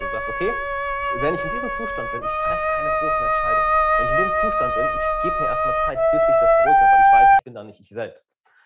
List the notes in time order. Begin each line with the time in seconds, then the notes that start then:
0.00 C#5
2.21 D#5
5.94 E5
6.65 G5